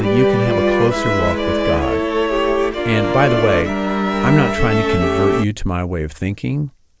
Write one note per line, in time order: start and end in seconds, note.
0.00 0.91 G3
0.00 0.45 G4
0.00 1.84 B4
0.00 0.90 D5
0.45 0.91 F4
0.90 1.82 G#3
0.90 2.75 E4
0.90 1.36 E5
1.37 1.80 D5
1.80 2.73 A3
1.80 2.29 A4
1.80 2.71 C#5
2.29 2.74 G4
2.73 3.19 A#3
2.73 4.57 D4
2.73 3.65 F4
2.73 3.64 D5
3.19 3.64 A3
3.64 4.54 G3
3.64 4.55 A#4
3.64 5.44 E5
4.54 5.44 A3
4.54 5.44 C#4
4.54 5.00 A4
5.00 5.44 G4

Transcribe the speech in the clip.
that you can have a closer walk with God. And by the way, I'm not trying to convert you to my way of thinking.